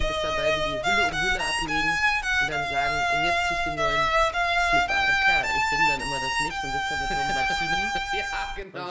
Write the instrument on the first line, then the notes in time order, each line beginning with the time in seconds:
violin
0.00 D#5
0.83 F5
1.12 F#5
1.38 A#5
1.67 G#5
2.22 F#5
2.51 F5
3.76 E5
4.33 F5
4.88 G5
5.43 A5
5.98 A#5
6.49 G5